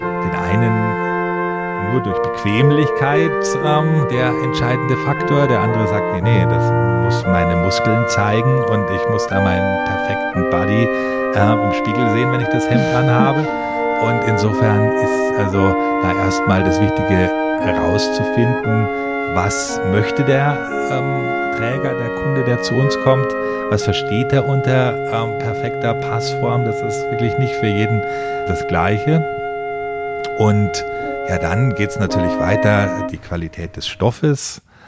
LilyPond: <<
  \new Staff \with { instrumentName = "trumpet" } { \time 4/4 \tempo 4 = 58 c''2 d''2 | c''2 ais'4 f''4 | d''4 g''4 dis''4 f''4 | g''4 f''4 dis''4 f''4 |
g''4 gis''4 f''4 fis''4 | f''4 dis''2 f''4~ | f''1~ | f''2. dis''4 | }
  \new Staff \with { instrumentName = "horn" } { \time 4/4 a'2 ais'2~ | ais'4 a'4 f'4 d''4 | ais'4 d''4 c''4. ais'8~ | ais'4. gis'8 g'4 ais'4~ |
ais'4 gis'2 ais'4 | f'4 ais'4 gis'2~ | gis'1~ | gis'1 | }
  \new Staff \with { instrumentName = "trombone" } { \time 4/4 f'2. g'4~ | g'4 f'8 dis'8 d'4 f'4~ | f'4 d'4 g'4 f'4 | dis'4 d'4 dis'4 f'4 |
dis'2 cis'2~ | cis'2 c'4 cis'4~ | cis'1~ | cis'2. dis'4 | }
  \new Staff \with { instrumentName = "tuba" } { \time 4/4 f2 ais8 a8 g8 f8 | dis4 f4 ais,4 ais4~ | ais4 b4 c'4 d'4 | dis'4 ais4 c'4 d'4 |
dis'4 c'4 cis'4 ais4 | gis4 fis4 gis4 cis4~ | cis1~ | cis2 cis'4 c'4 | }
>>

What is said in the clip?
den einen nur durch Bequemlichkeit ähm, der entscheidende Faktor. Der andere sagt, nee, nee, das muss meine Muskeln zeigen und ich muss da meinen perfekten Body äh, im Spiegel sehen, wenn ich das Hemd anhabe. Und insofern ist also da erstmal das Wichtige herauszufinden, was möchte der ähm, Träger, der Kunde, der zu uns kommt, was versteht er unter ähm, perfekter Passform. Das ist wirklich nicht für jeden das Gleiche. Und ja, dann geht's natürlich weiter. Die Qualität des Stoffes